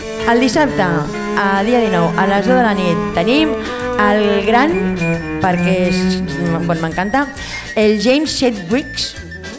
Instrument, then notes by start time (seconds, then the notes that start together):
cello
0.00 A3
0.54 D3
1.05 G#3
1.58 A3
2.09 G#3
2.37 F#3
2.61 G#3
3.13 A3
3.67 B3
4.17 A3
4.43 G#3
4.71 F#3
4.97 E3
5.20 D#3
5.49 F3
5.76 F#3
6.25 C#3